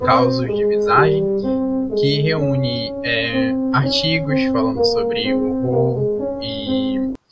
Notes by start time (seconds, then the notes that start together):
0.00 C4
0.46 G#3
0.95 G3
1.43 C4
1.90 G#3
2.37 C#4
3.32 C4
3.82 C#4
4.28 C4
4.76 A#3
5.24 C4
5.72 A#3
5.95 G#3
6.19 C#4
6.66 C4